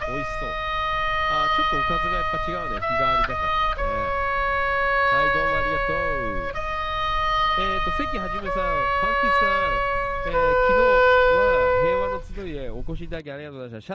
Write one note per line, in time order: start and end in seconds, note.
0.00 2.80 D#5
2.80 3.27 E5
3.28 3.75 D#5
3.77 6.53 C#5
6.53 8.41 D#5
8.44 10.32 C#5
10.32 12.20 B4